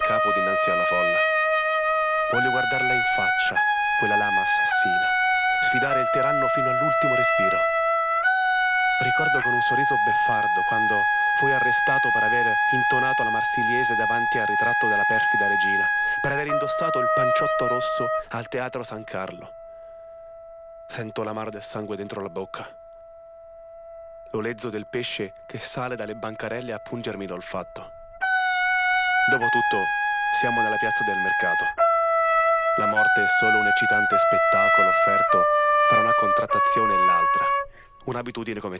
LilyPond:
\new Staff \with { instrumentName = "trumpet" } { \time 4/4 \tempo 4 = 51 dis''2 fis''4 gis''4 | fis''4 e''2 fis''4 | gis''1~ | gis''2 dis''4. e''8~ |
e''1~ | e''1 | fis''4 gis''2 e''4 | fis''4 e''4 d''4 cis''4 | }